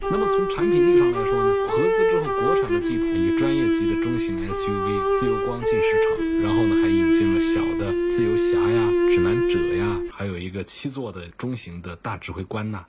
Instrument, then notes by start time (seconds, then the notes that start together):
viola
0.02 G4
0.58 F4
1.14 G4
1.68 A4
2.24 G4
2.69 F4
2.81 E4
4.47 G4
5.61 A4
6.17 E4
7.85 F4